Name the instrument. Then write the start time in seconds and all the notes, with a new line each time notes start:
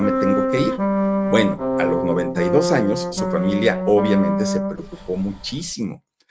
bassoon
0.00 C4
0.77 G3
1.57 C3
2.34 F3
3.16 F#3
3.94 G3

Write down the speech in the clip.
me tengo que ir. Bueno, a los 92 años, su familia obviamente se preocupó muchísimo.